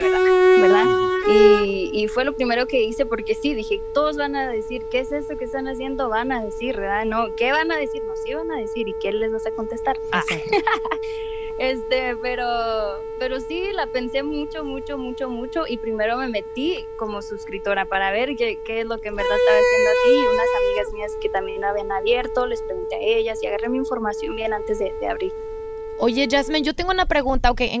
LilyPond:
\new Staff \with { instrumentName = "violin" } { \time 4/4 \tempo 4 = 72 fis'4. gis'8 a'2~ | a'1~ | a'1~ | a'1~ |
a'1~ | a'2. b'4~ | b'4 a'2.~ | a'1 | }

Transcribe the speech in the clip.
verdad, ¿verdad? y, y fue lo primero que hice porque sí, dije, todos van a decir, ¿qué es eso que están haciendo? Van a decir, ¿verdad? No, ¿qué van a decir? No, sí van a decir, ¿y qué les vas a contestar? Ah. Este, pero, pero sí, la pensé mucho, mucho, mucho, mucho y primero me metí como suscriptora para ver qué, qué es lo que en verdad estaba haciendo así y unas amigas mías que también habían abierto, les pregunté a ellas y agarré mi información bien antes de, de abrir. Oye, Jasmine, yo tengo una pregunta. Ok, en